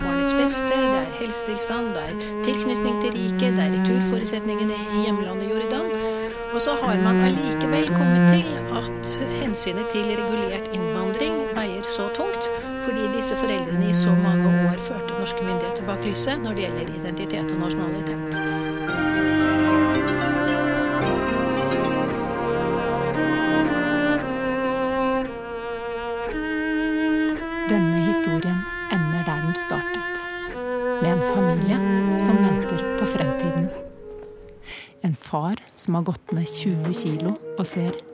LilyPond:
\new Staff \with { instrumentName = "cello" } { \time 4/4 \tempo 4 = 57 cis'8 c'8 ais4 gis4 fis4 | gis4 a4 ais8 fis8 dis8 f8 | ais,4 ais4 a4 ais4 | c'4 f4 ais4 ais,4 |
dis2 dis'4 d'4 | c'4 ais4 dis'8 d'8 c'4 | ais4 dis'4 e'4 f'4~ | f'4 b4 g4 c'4 | }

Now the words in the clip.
barnets beste, det er helsetilstand, det er tilknytning til riket, det er returforutsetningene i hjemlandet Jordan. Og så har man allikevel kommet til at hensynet til regulert innvandring veier så tungt, fordi disse foreldrene i så mange år førte norske myndigheter bak lyset når det gjelder identitet og nasjonalitet. Denne historien ender der den startet. Med en familie som venter på fremtiden. En far som har gått ned 20 kilo og ser